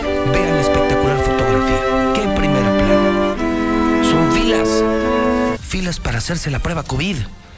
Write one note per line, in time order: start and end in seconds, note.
0.00 1.15 B3
0.00 1.11 D4
0.00 2.83 G4
0.00 1.13 D5
1.14 2.23 C4
1.14 2.26 C4
1.14 2.23 E5
2.23 3.34 G3
2.23 3.35 D4
2.23 3.34 D5
2.83 3.37 F4
3.35 4.46 G#3
3.35 4.46 B3
3.35 5.57 E4
3.35 4.48 E5
4.46 5.01 A3
4.46 5.57 A3
4.46 5.57 C#5
5.01 5.57 B3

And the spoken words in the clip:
Vean la espectacular fotografía. Qué primera plana. Son filas, filas para hacerse la prueba COVID.